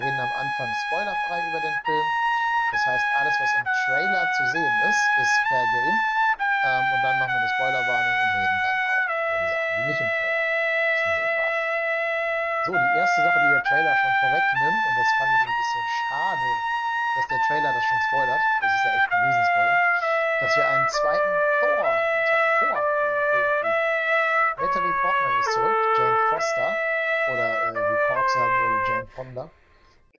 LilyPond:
\new Staff \with { instrumentName = "trumpet" } { \time 4/4 \tempo 4 = 66 gis''2 ais''4 gis''4 | fis''4 gis''4 a''4 g''4 | fis''2 e''2~ | e''2 f''4 g''4 |
a''4 ais''2 a''4~ | a''8 g''8 f''4 e''4 d''4 | e''4 d''4 e''4 cis''4 | a'4 e''4. d''8 c''4 | }